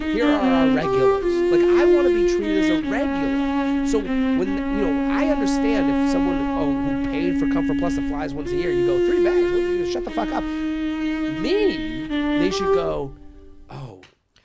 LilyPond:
\new Staff \with { instrumentName = "viola" } { \time 4/4 \tempo 4 = 149 dis'8 d'8 c'4 g'4 f'4~ | f'2 dis'4 cis'4~ | cis'2 c'4 cis'4~ | cis'1~ |
cis'1~ | cis'4 f'2.~ | f'4 dis'2.~ | dis'2 d'4 g'4 | }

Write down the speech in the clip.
here are our regulars. Like I want to be treated as a regular. So when you know, I understand if someone oh who paid for Comfort Plus that flies once a year, you go three bags. Well, you shut the fuck up. Me, they should go. Oh,